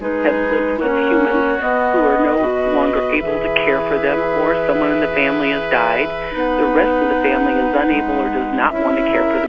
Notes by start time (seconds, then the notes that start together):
0.00 G#3 D#4 G#4 B4
0.79 A#3 C#4 F#4 C#5
1.59 B3 D#5
2.37 B2 F#4 B4
3.18 E3 G#4 E5
6.32 B3 D#4 F#5
7.91 G#3
8.69 C#4 E4 E5
9.08 C#3 A#4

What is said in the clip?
have lived with humans who are no longer able to care for them or someone in the family has died. The rest of the family is unable or does not want to care for the